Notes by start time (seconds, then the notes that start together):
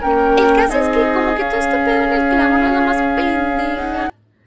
0.00 A#3 C#4 A#4 G5
0.68 C4 D#4 G#4 D#5
1.36 C#4 F5
3.76 D#4 F#5